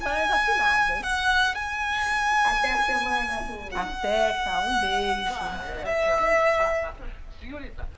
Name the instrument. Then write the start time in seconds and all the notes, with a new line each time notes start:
violin
0.00 G#5
1.03 F#5
1.55 G#5
3.71 F#5
5.84 E5